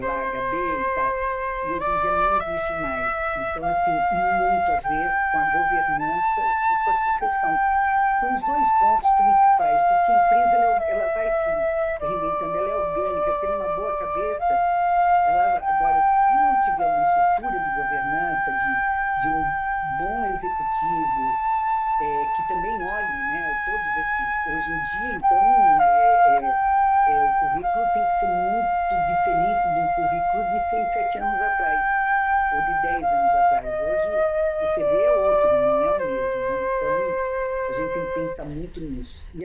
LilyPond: \new Staff \with { instrumentName = "flute" } { \time 4/4 \tempo 4 = 50 c''4. d''8 e''4 f''4 | g''4 a''4 g''4 a''8 g''8 | f''4 e''4 d''2 | f''4 g''4 f''8 g''4.~ |
g''4 a''2 gis''4~ | gis''4 g''8 f''8 g''4 f''4~ | f''2 g''4. f''8 | dis''4 d''4 c''2 | }